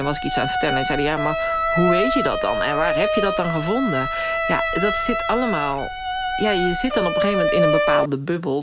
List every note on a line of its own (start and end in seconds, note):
0.00 1.15 F#5
1.15 2.30 E5
2.30 3.43 D#5
3.43 5.74 E5
5.77 6.90 F#5
6.90 8.06 D5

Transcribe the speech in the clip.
en was ik iets aan het vertellen en zei ja, maar hoe weet je dat dan? En waar heb je dat dan gevonden? Ja, dat zit allemaal ja, je zit dan op een gegeven moment in een bepaalde bubbel.